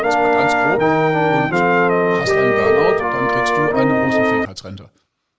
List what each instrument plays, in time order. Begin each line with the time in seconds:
0.00 tuba A#3, trombone D4, horn A#4, trumpet F5
0.77 tuba D#3, trombone D#4, trumpet G5
1.12 trombone D4
1.49 tuba F3, trombone C4, horn A4, trumpet F5
1.89 trumpet D#5
2.25 tuba G3, trombone G4, horn A#4
2.62 tuba A3
2.98 tuba A#3, trombone F4, trumpet D5
3.70 tuba C4, trombone D#4, trumpet D#5
4.11 horn A4